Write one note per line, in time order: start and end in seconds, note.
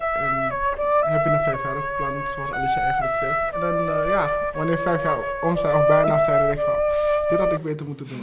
0.00 0.50 E5
0.50 0.75 C#5
0.77 1.02 D5
1.02 1.52 E5
1.52 2.52 C#5
2.52 3.01 F#5
3.01 3.51 E5
3.52 4.52 D5
4.53 5.54 C#5
5.54 6.03 D5
6.03 6.53 E5
6.56 7.57 D5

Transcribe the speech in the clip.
En heb je een vijfjarig plan, zoals Alicia eigenlijk zegt. En dan, eh, ja, wanneer vijf jaar om zijn of bijna zijn, dan denk ik van... Dit had ik beter moeten doen.